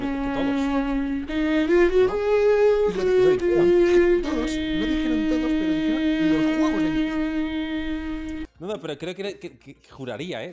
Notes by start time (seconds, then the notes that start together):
0.00 C#4
1.29 D#4
1.68 F4
1.89 F#4
2.07 G#4
2.95 F#4
3.40 F4
4.23 D#4